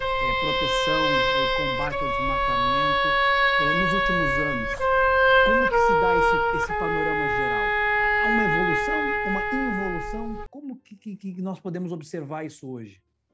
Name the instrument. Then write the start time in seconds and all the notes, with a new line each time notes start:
oboe
0.00 C5
1.90 C#5
4.79 C5
5.71 A#4
6.68 G#4